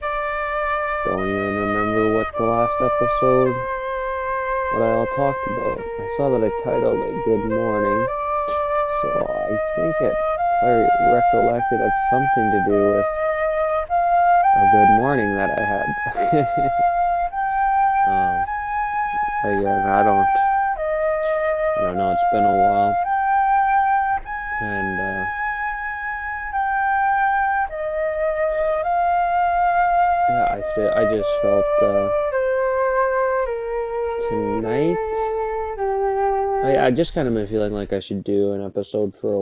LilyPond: \new Staff \with { instrumentName = "flute" } { \time 4/4 \tempo 4 = 52 d''4 dis''4 d''4 c''4~ | c''4 ais'4. c''8 d''4 | dis''4 f''4 g''4 dis''4 | f''8 g''8 gis''4 f''4 g''4 |
gis''4 g''4 dis''4 f''4 | g''4 gis''2 g''4 | dis''4 f''4. dis''8 d''4 | c''4 ais'4 a'4 g'4 | }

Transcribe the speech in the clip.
don't even remember what the last episode, what I all talked about. I saw that I titled it Good Morning, so I think it, if I recollect it, had something to do with a good morning that I had. um, again, I don't, I don't know. It's been a while and uh, yeah, I I just felt uh, tonight. I I just kind of been feeling like I should do an episode for a